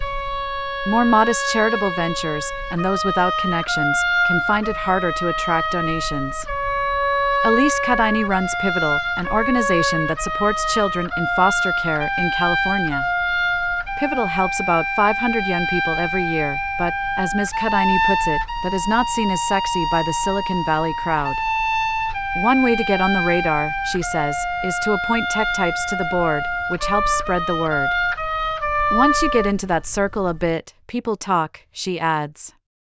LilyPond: \new Staff \with { instrumentName = "oboe" } { \time 4/4 \tempo 4 = 65 cis''2. dis''4 | f''4 dis''2 cis''4~ | cis''4 f''4 cis''4 dis''4 | f''4 g''4 f''4 g''4~ |
g''2. a''4 | ais''2. a''4 | g''2 f''2~ | f''4 d''8 dis''8 f''8 dis''8 d''4 | }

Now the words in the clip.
More modest charitable ventures, and those without connections, can find it harder to attract donations. Elise Cutini runs Pivotal, an organization that supports children in foster care in California. Pivotal helps about 500 young people every year, but, as Ms. Cutini puts it, that is not seen as sexy by the Silicon Valley crowd. One way to get on the radar, she says, is to appoint tech types to the board, which helps spread the word. Once you get into that circle a bit, people talk, she adds.